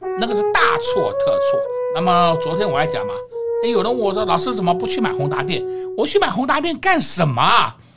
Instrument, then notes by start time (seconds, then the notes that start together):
horn
0.02 F#4
0.27 G#4
0.58 A#4
0.84 B4
1.10 C#5
1.64 B4
3.31 A#4
3.88 F#4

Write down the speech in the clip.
那个是大错特错。那么昨天我还讲嘛，哎，有人问我说，老师怎么不去买宏达电？我去买宏达电干什么啊？